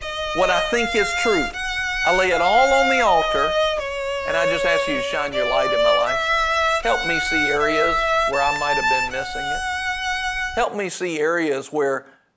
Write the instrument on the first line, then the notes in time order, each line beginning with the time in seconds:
violin
0.01 D#5
0.77 F5
1.53 F#5
2.30 F5
3.05 D#5
3.78 C#5
5.32 D5
6.06 E5
6.83 F#5
7.59 E5
8.33 A5
9.10 F#5